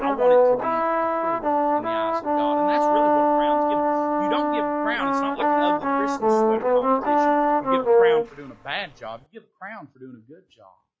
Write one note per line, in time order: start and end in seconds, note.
0.00 0.17 C#4
0.17 0.58 B3
0.63 1.42 E4
1.42 1.82 D4
1.82 2.23 E4
2.23 4.97 D4
4.97 5.38 C#4
5.40 5.81 D4
5.82 6.19 C#4
6.19 6.60 A3
6.61 6.81 B3
6.81 7.01 C4
7.05 7.63 D4
7.63 7.84 C4
7.84 8.24 A#3